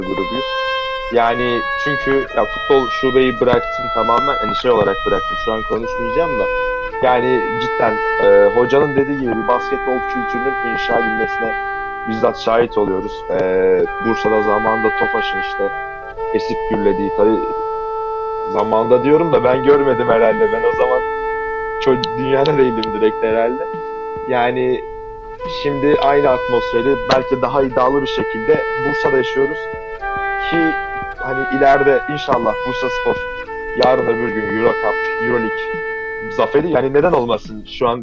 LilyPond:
\new Staff \with { instrumentName = "oboe" } { \time 4/4 \tempo 4 = 52 c''4 cis''4 dis''4 e''4 | dis''4 b'4 a'2 | g'2. a'4 | g'2 a'2~ |
a'1~ | a'2 b'2 | a'2 g'4 fis'4 | b'4 a'2. | }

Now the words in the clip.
grubuyuz. Yani çünkü ya futbol şubeyi bıraktım tamamen hani şey olarak bıraktım şu an konuşmayacağım da yani cidden e, hocanın dediği gibi bir basketbol kültürünün inşa edilmesine bizzat şahit oluyoruz. E, Bursa'da zamanında Tofaş'ın işte esip gürlediği tabii zamanda diyorum da ben görmedim herhalde. Ben o zaman çok dünyada değildim direkt herhalde. Yani şimdi aynı atmosferi belki daha iddialı bir şekilde Bursa'da yaşıyoruz. Ki hani ileride inşallah Bursa Spor yarın öbür gün Euro Cup, Euro League zaferi yani neden olmasın şu an